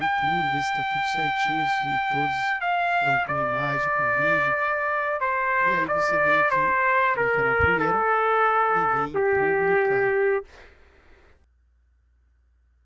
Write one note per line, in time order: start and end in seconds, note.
0.00 2.61 G5
2.61 3.26 F5
3.28 5.20 D5
5.20 5.85 C5
5.87 6.50 D5
6.50 7.16 C5
7.16 7.79 A#4
7.79 9.09 A4
9.14 10.44 G4